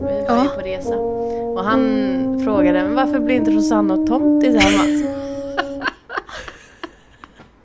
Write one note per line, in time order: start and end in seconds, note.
0.00 0.83 C#4
0.84 1.68 A#3
1.69 2.53 C4
2.53 3.37 D4
3.37 4.18 D#4
4.18 5.00 D4
5.00 5.84 C#4